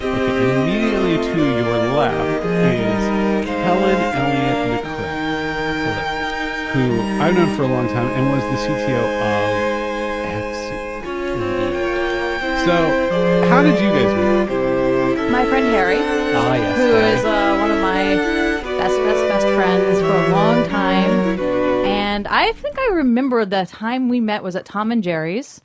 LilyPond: <<
  \new Staff \with { instrumentName = "violin" } { \time 4/4 \tempo 4 = 87 dis''2 d''4 dis''4~ | dis''4 f''2 g''4~ | g''2 ais''4 gis''4~ | gis''1~ |
gis''4 g''2 d''4~ | d''4 c''4 e''4 fis''4 | g''4 e''4 fis''4 d''4~ | d''4 e''8 d''8 cis''4 b'4 | }
  \new Staff \with { instrumentName = "violin" } { \time 4/4 g'4 f'2 g'8 gis'8 | ais'4 c''4 ais'2~ | ais'2. c''4~ | c''1 |
cis''2 c''2 | b'4 g'4 a'2 | b'4. a'4. b'4~ | b'4 cis''8 b'8 ais'4 fis'4 | }
  \new Staff \with { instrumentName = "viola" } { \time 4/4 c'2 ais2 | dis'2 d'4 dis'4~ | dis'1~ | dis'1 |
f'2 e'4 gis'4 | g'8 f'8 e'2 d'4~ | d'4 e'4 d'8 e'8 fis'4 | g'2 cis'8 d'16 e'16 d'4 | }
  \new Staff \with { instrumentName = "cello" } { \time 4/4 c'4 a4 ais4 dis8 f8 | g4 gis4 ais4 dis4~ | dis4 dis'4 g4 gis4~ | gis1 |
cis'8 c'8 ais4 c'4 f4 | g4 c4 cis'4 c'4 | b4 cis'4 d'4 b8 a8 | g8 fis8 e4 fis4 b,4 | }
>>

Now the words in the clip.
Okay, and immediately to your left is Kellan Elliott-McCrea, Hello. who I've known for a long time and was the CTO of Etsy. Indeed. So, how did you guys meet? My friend Harry, Ah, yes. who Harry. is uh, one of my best, best, best friends for a long time. And I think I remember the time we met was at Tom and Jerry's.